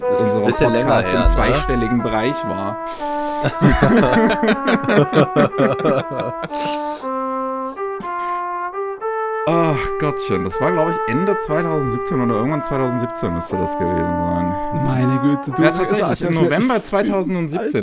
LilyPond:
\new Staff \with { instrumentName = "trombone" } { \time 4/4 \tempo 4 = 120 b4 dis'4 e'4 fis'4 | e'2 d'4 e'4 | d'4 cis'4 fis'4 g'4 | e'4 d'4 c'4. g'8 |
f'4. g'8 a'4 g'4~ | g'4 a'2 g'4~ | g'4 e'2 d'4~ | d'2 cis'4 fis'4 | }